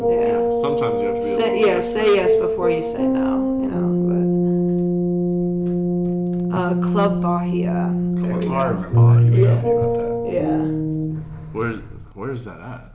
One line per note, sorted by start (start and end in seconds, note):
0.00 2.22 A#3
2.22 2.59 A3
2.61 2.97 A#3
2.97 3.71 C4
3.71 8.90 F3
8.92 9.62 A#2
9.62 10.36 A#3
10.38 11.12 D#3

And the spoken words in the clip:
Yeah. Sometimes you have to be. Say, little yeah, say yes before you say no. You know, but. Uh, Club Bahia. There we oh. I remember that you were Yeah. telling me about that Yeah. Where Where is that at?